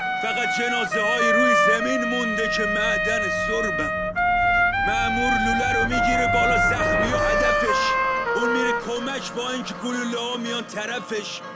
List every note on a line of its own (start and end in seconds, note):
0.00 0.88 F#5
0.91 1.18 D#5
1.18 1.77 D5
1.79 4.14 D#5
4.15 4.72 F5
4.72 5.90 G5
5.90 6.77 F5
6.77 7.06 D#5
7.10 7.66 D5
7.66 8.25 C5
8.25 8.84 A#4